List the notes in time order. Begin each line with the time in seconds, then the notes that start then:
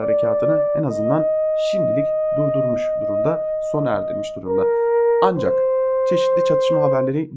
0.00 D5
0.87 D#5
4.45 A#4
5.35 C5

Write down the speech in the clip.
Harekatı'nı en azından şimdilik durdurmuş durumda, sona erdirmiş durumda. Ancak çeşitli çatışma haberleri